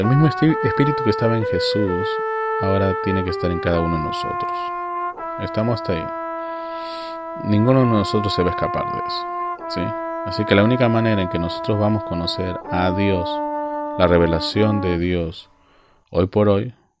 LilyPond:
\new Staff \with { instrumentName = "trombone" } { \time 4/4 \tempo 4 = 128 fis'4 a'2 b'4 | a'2. g'4 | f'2. e'4~ | e'1~ |
e'8 f'2.~ f'8~ | f'8 e'2.~ e'8~ | e'2. d'4~ | d'2. cis'4 | }